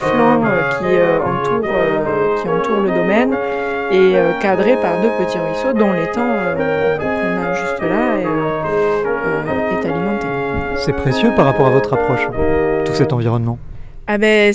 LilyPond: <<
  \new Staff \with { instrumentName = "trumpet" } { \time 4/4 \tempo 4 = 146 dis''4 f''4 dis''4 cis''4 | dis''4 c''4 cis''4 dis''4 | f''2 g''4 gis''4~ | gis''2 dis''4 f''4 |
g''4 gis''4 f''4 dis''4 | cis''4 c''4 ais'4 dis''4 | f''2~ f''8 fis''8 gis''4~ | gis''4 f''4 dis''2 | }
  \new Staff \with { instrumentName = "horn" } { \time 4/4 c''4 cis''4 c''4 gis'4 | ais'4 gis'4. g'8 gis'4~ | gis'2 ais'4 c''4~ | c''2. cis''4~ |
cis''4 dis''4 cis''4 ais'8 c''8 | ais'4 gis'4. g'8 gis'4~ | gis'1 | c''4 ais'8 gis'8 g'2 | }
  \new Staff \with { instrumentName = "trombone" } { \time 4/4 fis'4 gis'4. fis'8 f'4 | dis'2 cis'4 dis'4 | cis'2. dis'4~ | dis'2 gis'2 |
ais'4 gis'2 g'4 | gis'8 dis'4. cis'4 dis'4 | cis'2. dis'4~ | dis'4 d'4 ais2 | }
  \new Staff \with { instrumentName = "tuba" } { \time 4/4 dis4 cis4 gis4 cis4 | g4 gis4 ais4 c'4 | cis'2 ais4 gis4~ | gis2. cis'4 |
c'8 ais8 c'4 cis'4 dis'4 | dis4 gis4 ais4 c'4 | cis'4 cis4 cis'4 c'4 | gis4 ais4 dis2 | }
>>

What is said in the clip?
flanc euh, qui, euh, entoure, euh, qui entoure le domaine est euh, cadré par deux petits ruisseaux dont l'étang euh, qu'on a juste là est, euh, euh, alimenté. C'est précieux par rapport à votre approche, tout cet environnement? Ah ben